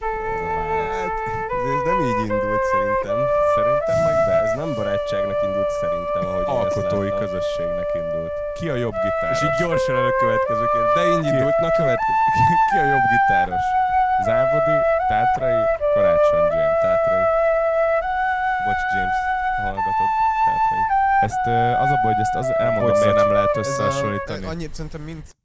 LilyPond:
\new Staff \with { instrumentName = "flute" } { \time 4/4 \tempo 4 = 79 a'2 b'4 c''4 | d''4 e''4 d''2~ | d''2.~ d''8. e''16~ | e''8. c''4 d''4 e''4 a''16~ |
a''8. g''4 fis''4 e''4 fis''16~ | fis''16 e''8 d''4 e''2 fis''16~ | fis''2 a''4. g''8 | fis''4. e''8 d''4 cis''4 | }